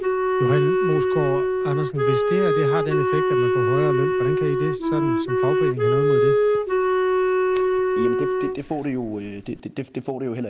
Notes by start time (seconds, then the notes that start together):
0.00 F#4
1.95 G#4
2.87 F#4
4.78 E4
5.25 F#4
5.76 G#4
6.66 F#4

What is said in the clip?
Johan Mosgaard Andersen, hvis det her det har den effekt, at man får højere løn, hvordan kan I det sådan som fagforening have noget mod det? Jamen det, det, det, får det, jo, øh, det, det, det får det jo heller